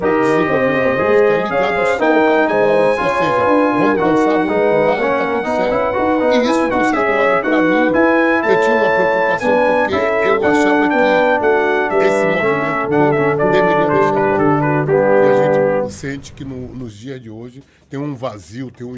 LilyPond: <<
  \new Staff \with { instrumentName = "trumpet" } { \time 4/4 \tempo 4 = 121 dis''2. f''4 | g''4 gis''2. | fis''1~ | fis''4 gis''8 fis''8 e''4 fis''4 |
gis''4 a''2 gis''4 | e''4 fis''4 g''4 fis''4 | e''2 fis''8 e''8 d''4 | c''8 b'8 a'8 b'8 g'2 | }
  \new Staff \with { instrumentName = "horn" } { \time 4/4 ais'4 c''2 cis''8 c''8 | ais'4 c''4 cis''8 b'4 ais'8~ | ais'4 b'4 cis''8 ais'8 b'4~ | b'2 cis''4 b'4~ |
b'4 cis''2 b'4 | a'2 b'4 fis'4 | b'4 a'2.~ | a'8 g'4 fis'8 d'2 | }
  \new Staff \with { instrumentName = "trombone" } { \time 4/4 g'2 gis'2 | dis'2 f'2 | fis'4 dis'4 cis'4 dis'8 e'8 | fis'8 dis'8 e'8 fis'8 gis'4 fis'4 |
e'2. d'4 | e'4 d'2.~ | d'4 cis'4 d'8 cis'8 d'4~ | d'2 b2 | }
  \new Staff \with { instrumentName = "tuba" } { \time 4/4 dis'4 c'4 gis4 cis'4 | dis'4 gis4 cis'4 d'4 | dis'4 gis4 ais4 b8 cis'8 | dis'8 b8 e'8 dis'8 cis'4 dis'4 |
e'4 a2 b4 | cis'4 d'4 b4 a4 | g4 a4 d4 fis4 | g4 d4 g2 | }
>>